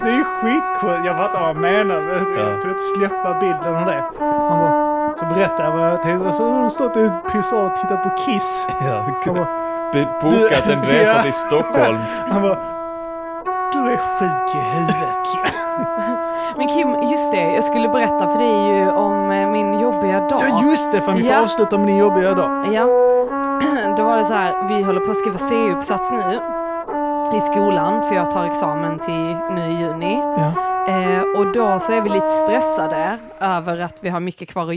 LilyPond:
\new Staff \with { instrumentName = "trombone" } { \time 4/4 \tempo 4 = 58 fis'4. g'4. fis'8 e'8 | d'4 e'4 d'8 e'8 fis'4~ | fis'4 e'2.~ | e'4 fis'2 e'4 |
d'1~ | d'8 e'8 d'8 cis'8 b8 cis'8 d'8 fis'8 | g'8 cis'8 fis'8 e'8 d'2 | e'4 d'8 fis'8 g'8 fis'16 e'16 dis'4 | }